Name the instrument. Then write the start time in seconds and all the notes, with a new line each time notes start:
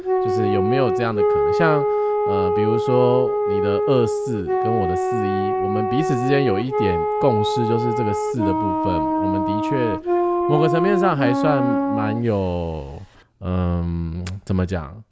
saxophone
0.00 F#4
1.09 G#4
4.41 F#4
6.67 G#4
8.33 D#4
10.01 F4
11.12 C#4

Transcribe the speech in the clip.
就是有没有这样的可能？像呃，比如说你的二四跟我的四一，我们彼此之间有一点共识，就是这个四的部分，我们的确某个层面上还算蛮有，嗯，怎么讲？